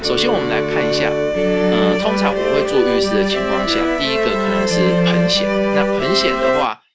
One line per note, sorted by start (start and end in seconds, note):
0.00 1.34 D3
0.00 1.33 A3
0.00 1.33 F#4
0.00 3.33 D5
1.34 1.99 F#3
1.34 2.00 D4
1.34 2.01 A4
1.99 2.33 G3
1.99 3.66 G4
1.99 2.34 B4
2.33 2.67 A3
2.33 2.67 C5
2.68 3.01 B3
2.68 4.02 D5
3.01 3.33 G3
3.33 3.67 C4
3.33 4.66 E5
3.66 4.01 B3
3.66 3.99 E4
3.99 4.33 A3
3.99 5.32 A4
3.99 5.35 C5
4.33 4.67 G3
4.69 5.33 F3
4.69 5.99 D5
5.33 5.99 G3
5.33 6.65 G4
5.33 6.01 B4
5.99 6.65 C4
5.99 6.65 C5
5.99 6.65 E5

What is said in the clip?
首先，我们来看一下，呃，通常我会做预湿的情况下，第一个可能是盆显。那盆显的话。